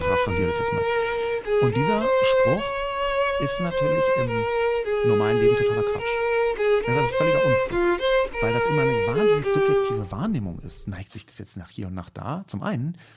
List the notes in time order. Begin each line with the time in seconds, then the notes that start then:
0.00 B4
0.27 A#4
1.44 G#4
1.72 A#4
2.00 C5
2.57 C#5
3.70 C5
4.26 A#4
4.84 G#4
5.98 A#4
6.57 G#4
6.83 A#4
7.11 C5
7.71 F4
7.99 C5
8.33 A#4
9.13 G#4
9.43 G4